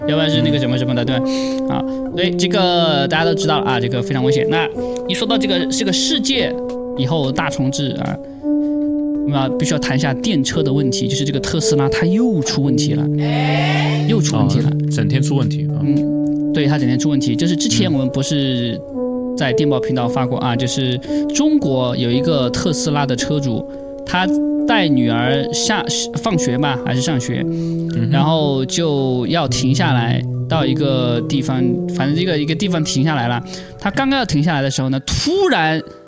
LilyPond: \new Staff \with { instrumentName = "tuba" } { \time 4/4 \tempo 4 = 57 d'4 c'4 f4 g4 | a8 b8 c'4 b4 cis'4 | d'4 b4 g4 a4 | d2. d'4~ |
d'4 cis'4 b8 a8 b8 cis'8 | d'8 cis'8 b4 cis'4 d'4 | ais4 b4 e4 fis4 | b,4 dis4 f8 cis8 fis4 | }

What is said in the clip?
要不然是那个什么什么的，对啊，所以这个大家都知道了啊，这个非常危险。那一说到这个这个世界。以后大重置啊，我们要必须要谈一下电车的问题，就是这个特斯拉它又出问题了，又出问题了，整天出问题。嗯，对，它整天出问题。就是之前我们不是在电报频道发过啊，就是中国有一个特斯拉的车主，他带女儿下放学吧，还是上学，然后就要停下来到一个地方，反正一个一个地方停下来了。他刚刚要停下来的时候呢，突然。